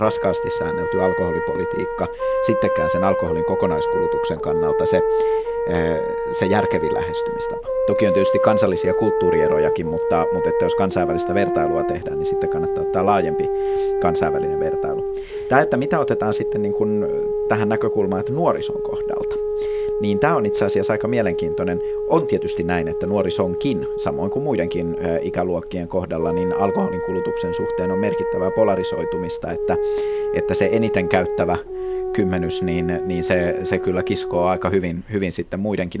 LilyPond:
\new Staff \with { instrumentName = "horn" } { \time 4/4 \tempo 4 = 55 ais'2 c''4 ais'4 | a'4 ais'2 c''4 | a'4 ais'4 f'4 g'4~ | g'2 gis'2~ |
gis'1~ | gis'1 | ais'2. gis'4~ | gis'4 fis'2. | }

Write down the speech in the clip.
raskaasti säännelty alkoholipolitiikka sittenkään sen alkoholin kokonaiskulutuksen kannalta se se järkevin lähestymistapa. Toki on tietysti kansallisia kulttuurierojakin, mutta, mutta että jos kansainvälistä vertailua tehdään, niin sitten kannattaa ottaa laajempi kansainvälinen vertailu. Tämä, että mitä otetaan sitten niin kuin tähän näkökulmaan, että nuorison kohdalta, niin tämä on itse asiassa aika mielenkiintoinen. On tietysti näin, että nuorisonkin, samoin kuin muidenkin eh, ikäluokkien kohdalla, niin alkoholin kulutuksen suhteen on merkittävää polarisoitumista, että, että se eniten käyttävä– kymmenys, niin, niin se, se kyllä kiskoo aika hyvin, hyvin sitten muidenkin